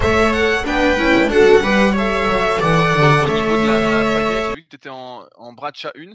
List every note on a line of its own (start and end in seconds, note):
0.00 0.64 A3
0.00 0.64 A4
0.00 0.63 C#5
0.00 0.32 E5
0.32 0.65 F#5
0.64 0.97 B3
0.64 0.97 D4
0.64 1.29 B4
0.64 1.29 G5
0.97 1.26 C#4
0.97 1.30 E4
1.26 1.59 D4
1.26 1.62 F#4
1.26 1.62 A4
1.26 1.95 F#5
1.61 2.26 G3
1.61 1.95 G4
1.61 1.92 B4
1.92 4.55 A4
1.92 2.57 C#5
1.92 2.62 E5
2.27 2.60 F#3
2.60 2.93 E3
2.60 3.25 D5
2.60 3.27 F#5
2.93 3.26 D3
3.27 4.55 A3
3.27 4.55 C#5
3.27 4.55 E5